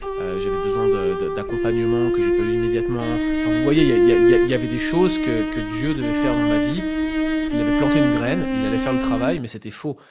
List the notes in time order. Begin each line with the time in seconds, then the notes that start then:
0.01 G4
1.49 F4
3.00 D#4
3.76 F4
4.49 D#4
6.00 D4
6.76 D#4
7.50 D4
8.22 C4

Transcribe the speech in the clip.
euh, j'avais besoin d'accompagnement que j'ai pas eu immédiatement. Enfin, vous voyez, il y, avait des choses que Dieu devait faire dans ma vie il avait planté une graine, il allait faire le travail, mais c'était faux.